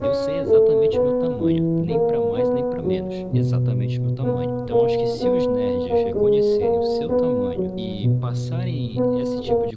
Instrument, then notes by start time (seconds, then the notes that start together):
tuba
0.00 C#4
0.46 A3
0.93 B3
1.40 E3
1.89 A#3
2.35 B3
2.84 F#3
3.31 B2
4.23 B3
4.71 A#3
5.20 B3
5.89 A#3
6.14 G#3
6.61 A#3
7.08 B3
7.56 F#3
8.02 B2
8.96 B3
9.47 A#3